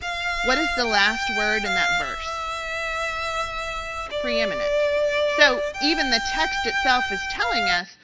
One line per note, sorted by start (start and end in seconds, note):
0.01 0.83 F5
0.83 1.65 G5
1.65 2.03 F5
2.03 4.08 E5
4.11 5.73 D5
5.73 7.37 G5
7.40 7.79 F5